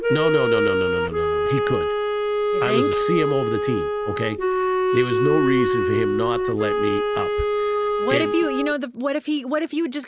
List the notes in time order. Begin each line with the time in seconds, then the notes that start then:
0.00 A#4
1.10 G#4
4.37 F#4
6.56 G#4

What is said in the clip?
no, no, no, no, no, no, no, no, no. He could. You I think? was the CMO of the team. Okay, there was no reason for him not to let me up. What And- if you, you know, the what if he, what if you had just